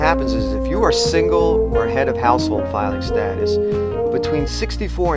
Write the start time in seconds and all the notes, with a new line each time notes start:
0.00 C4
0.84 A#3
1.12 A3
1.71 A#3
2.24 D#4
2.54 C#4
2.79 C4
3.08 A#3
3.35 G#3
3.93 A#3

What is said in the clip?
happens is if you are single or head of household filing status, between 64